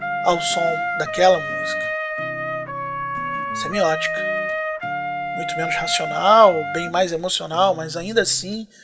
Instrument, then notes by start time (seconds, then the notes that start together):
trumpet
0.00 F5
1.05 D#5
2.66 C#5
3.71 D#5
4.80 F5